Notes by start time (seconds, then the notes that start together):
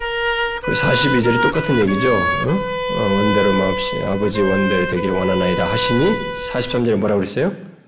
0.00 A#4
0.62 B4
1.21 A#4
1.53 B4
1.86 C#5
2.47 B4
4.33 C5
4.95 B4